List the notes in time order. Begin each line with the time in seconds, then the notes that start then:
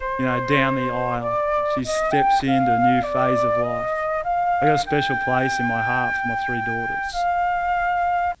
0.00 C5
1.20 D5
1.84 D#5
2.11 G5
2.47 F5
3.02 D5
3.62 D#5
4.23 F5
4.86 G5
7.12 F5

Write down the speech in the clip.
you know, down the aisle. She steps into a new phase of life. I've got a special place in my heart for my three daughters.